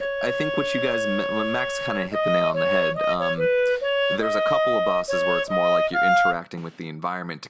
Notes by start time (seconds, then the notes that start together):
0.00 C#5
2.11 D#5
2.54 C#5
2.94 D#5
3.19 C#5
3.37 B4
3.80 C#5
4.20 D#5
5.07 C#5
5.48 D#5
5.92 F5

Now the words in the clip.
I think what you guys what Max kind of hit the nail on the head. Um, there's a couple of bosses where it's more like you're interacting with the environment to